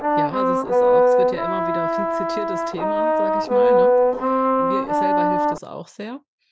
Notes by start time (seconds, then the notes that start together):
0.00 D4
0.30 C4
0.68 B3
1.36 E4
2.80 D#4
3.47 B3
4.19 C4
4.86 D4